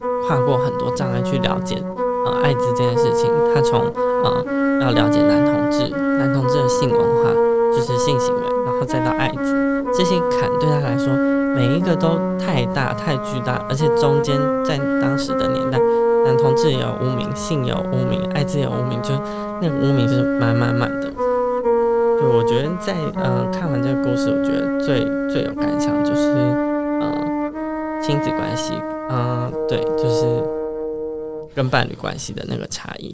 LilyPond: \new Staff \with { instrumentName = "bassoon" } { \time 4/4 \tempo 4 = 61 b4 fis4 b4 ais4 | b8 cis'8 d'4 cis'8 b8 ais4 | b4 dis'8 cis'8 b4 cis'4 | fis4 gis4 ais8 c'8 cis'8 c'8 |
ais4 gis4 fis4 gis4 | cis'4. b8 ais4 gis8 fis8 | cis'2 d'2 | dis'2 dis2 | }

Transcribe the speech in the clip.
跨过很多障碍去了解呃艾滋这件事情。她从呃要了解男同志，男同志的性文化就是性行为，然后再到艾滋这些坎，对她来说每一个都太大太巨大，而且中间在当时的年代，男同志有污名，性有污名，艾滋也有污名，就是那个污名是满满满的。对，我觉得在嗯、呃、看完这个故事，我觉得最最有感想就是呃亲子关系，嗯、对，就是跟伴侣关系的那个差异。